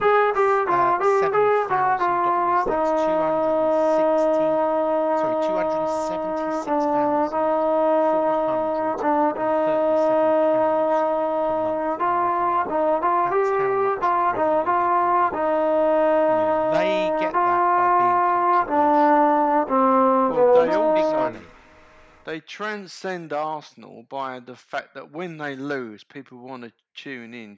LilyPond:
\new Staff \with { instrumentName = "trombone" } { \time 4/4 \tempo 4 = 90 gis'8 g'8 f'8 g'8 gis'8 fis'8 f'4 | dis'1~ | dis'2 d'4 dis'4~ | dis'4. d'8 dis'2~ |
dis'2 f'4 dis'8 f'8 | g'4 f'8 dis'8 f'4 dis'4~ | dis'2 f'2 | d'4. c'4 b8 dis'4 | }